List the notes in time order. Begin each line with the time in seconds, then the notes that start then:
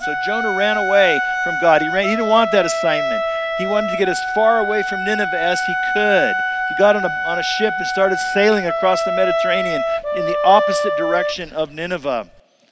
0.00 F#5
2.02 E5
4.02 F#5
8.66 E5
10.02 D5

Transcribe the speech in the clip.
So Jonah ran away from God. He, ran, he didn't want that assignment. He wanted to get as far away from Nineveh as he could. He got on a, on a ship and started sailing across the Mediterranean in the opposite direction of Nineveh.